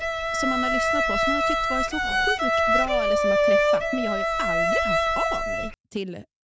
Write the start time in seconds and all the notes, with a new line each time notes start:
0.00 E5
1.91 F#5
2.39 E5
2.88 D5
3.80 E5